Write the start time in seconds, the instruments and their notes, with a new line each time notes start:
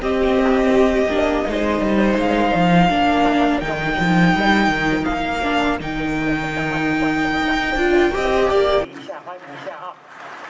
0.00 viola C4, cello C4, violin G4 D#5
1.06 cello A#3, viola D4
1.45 cello G#3, viola D#4, violin C5
1.80 cello G3
2.15 cello G#3, violin F5
2.54 cello F3
2.89 cello A#3, viola D4, violin A#4
3.60 cello D#3, viola D#4, violin G5
3.99 cello F3
4.35 cello G3
4.68 cello D#3
5.05 cello A#3, violin F5
5.43 viola D4
5.79 cello D#3, viola D#4, violin G5
7.42 cello D#4
7.74 cello D4, viola F4
8.11 cello C4, viola G4, violin D#5
8.49 cello A#3, violin D5